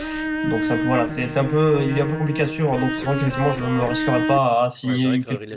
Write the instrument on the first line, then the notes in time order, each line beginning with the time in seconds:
cello
0.00 D#4
1.09 D#3
2.74 D#4
3.05 C#4
3.31 C4
3.59 A#3
3.87 D#4